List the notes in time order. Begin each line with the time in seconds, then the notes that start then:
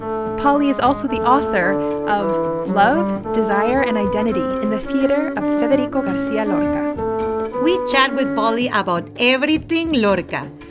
0.00 A3
0.52 G#3
1.07 A3
1.59 D3
2.17 E3
2.66 F#3
2.92 G3
3.23 A3
3.75 B3
4.29 C4
4.83 C#4
5.38 D4
5.90 C#4
6.44 D4
6.96 A3
7.50 B3
8.05 C#4